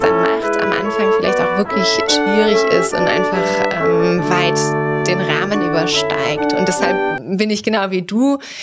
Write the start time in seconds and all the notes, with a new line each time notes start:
0.00 A3 C#4 E4 A4
0.40 G#3 E4 B4
0.82 A3 A4 C#5
1.22 B3 F#4 B4 D5
1.65 C#4 E4 A4 E5
2.06 D4 F#5
2.47 A3 C#4 E5
2.72 G4
2.89 B3 D4 F#4 D5
3.12 A3
3.31 G3 B4 E5
3.76 A3 C#4 A4
3.98 D5
4.15 D3 A3 F#4
5.51 D4 F#4 A4
5.92 C#4 E4 E5
6.34 D4 F#5
6.74 B3 G4 G5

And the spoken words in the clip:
dann macht, am Anfang vielleicht auch wirklich schwierig ist und einfach ähm, weit den Rahmen übersteigt. Und deshalb bin ich genau wie du,